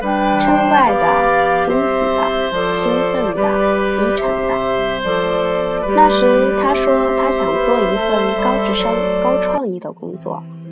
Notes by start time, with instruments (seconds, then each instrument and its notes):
0.00 bassoon G3, clarinet D4, oboe B4, flute G5
0.45 oboe C5
0.83 bassoon B3, clarinet G4, oboe D5, flute F5
1.66 bassoon C4, oboe C5, flute E5
2.50 bassoon F3, clarinet A4, flute D5
3.34 bassoon G3, clarinet G4, oboe B4
4.16 bassoon C3, oboe C5, flute E5
5.03 bassoon F3, clarinet A4, flute D5
5.81 bassoon G3, clarinet G4, oboe B4
6.66 bassoon C4, oboe C5, flute E5
7.52 bassoon B3
7.91 bassoon A3, clarinet A4
8.35 bassoon G3
8.76 bassoon F#3, flute D5